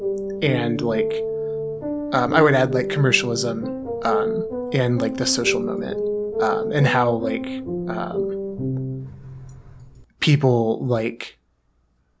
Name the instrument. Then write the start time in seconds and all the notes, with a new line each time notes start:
tuba
0.00 G3
0.43 D3
0.90 A3
1.81 D4
2.28 D3
2.68 G3
3.62 C4
3.85 A#3
4.07 A3
4.50 B3
4.95 C4
5.43 G3
5.89 G#3
6.32 A3
6.77 B3
7.20 C4
7.66 F3
8.12 G3
8.58 C3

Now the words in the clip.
and like, um, I would add like commercialism. Um, and like the social moment um, and how like um, people like